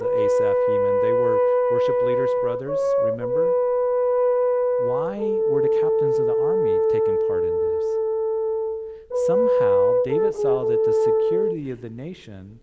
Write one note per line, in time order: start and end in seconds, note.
0.00 2.65 B4
2.65 3.16 C#5
3.19 5.17 B4
5.17 9.08 A4
9.10 10.09 B4
10.09 10.34 A4
10.34 10.59 G#4
10.59 11.60 A4